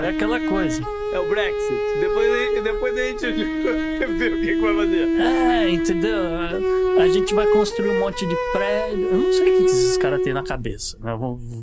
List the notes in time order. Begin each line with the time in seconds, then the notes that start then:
0.00 D#4
0.81 G#4
3.22 D#4
4.06 E4
6.50 F#4
7.27 G#4
7.70 A#4
8.11 B4
8.91 F#4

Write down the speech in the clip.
É. É aquela coisa. É o Brexit. Depois, a gente- depois a gente vê o que, que vai fazer. É, entendeu? A- gente vai construir um monte de prédio. Eu não sei o que que esses caras têm na cabeça. Eu, vou-